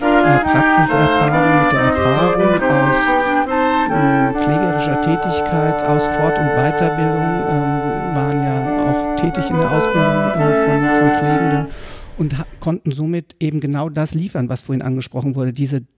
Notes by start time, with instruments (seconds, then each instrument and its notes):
0.00 bassoon D4, clarinet F4, oboe A#4, flute F5
0.22 oboe G#4
0.41 bassoon D#4, clarinet D#4, flute G5
0.47 oboe G4
0.87 bassoon A3, oboe C5, flute F5
1.29 bassoon B3, clarinet D4, oboe D5
1.73 bassoon C4, clarinet D#4, flute D#5
1.93 clarinet G4, oboe C5
2.14 bassoon F3, clarinet G#4, flute D5
2.37 bassoon G3, clarinet G4, oboe B4
2.50 clarinet F4
2.58 bassoon C3, clarinet D#4, oboe G4, flute C5
3.03 bassoon B3, flute G5
3.23 clarinet D4
3.45 bassoon C4, clarinet D#4, oboe C5, flute A5
3.89 bassoon C#4, clarinet E4, oboe A4, flute G5
4.32 bassoon D4, clarinet D4, flute F#5
5.17 bassoon D3
8.63 bassoon D4
9.32 bassoon C#4
9.49 bassoon B3, oboe B4
9.70 bassoon A3
9.92 bassoon G3, flute E5
10.37 bassoon A3, clarinet C#4, oboe A4
10.79 bassoon D3, clarinet D4, flute F#5
11.24 clarinet C#4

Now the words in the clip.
äh, Praxiserfahrung, mit der Erfahrung aus hm, pflegerischer Tätigkeit aus Fort- und Weiterbildung, ähm, waren ja auch tätig in der Ausbildung äh, von, von Pflegenden und konnten somit eben genau das liefern, was vorhin angesprochen wurde, diese